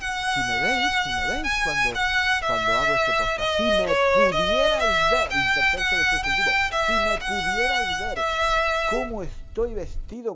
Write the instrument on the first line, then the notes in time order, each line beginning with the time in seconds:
violin
0.00 F#5
1.43 G#5
1.94 F#5
2.42 E5
3.38 D#5
3.87 C#5
4.31 D#5
4.79 E5
5.30 G5
5.77 F#5
6.22 G5
6.71 E5
7.20 F#5
8.15 E5